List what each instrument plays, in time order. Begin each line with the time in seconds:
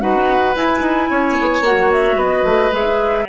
0.00 bassoon D#4, clarinet F#4, oboe B4, flute F#5
0.55 bassoon E4, clarinet E4, flute G#5
0.80 bassoon D#4
1.10 bassoon C#4, oboe C#5
1.40 bassoon B3
1.60 bassoon A#3, clarinet F#4, flute F#5
1.92 flute E5
2.16 bassoon B3, oboe B4, flute D#5
2.44 bassoon A3
2.71 bassoon G#3, clarinet G#4, flute E5